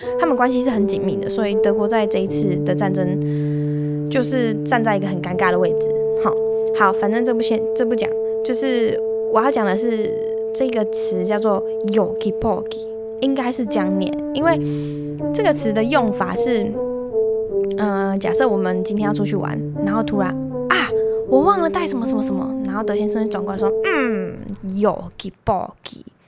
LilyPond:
\new Staff \with { instrumentName = "tuba" } { \time 4/4 \tempo 4 = 79 b4 g4 a4 d4~ | d2. a4~ | a1~ | a1~ |
a2 d'4 d4 | d'8 cis'8 b8 ais8 b8 a8 g4 | a4 d4 d'8 c'8 b8 a8 | g4 c'4 gis4 a4 | }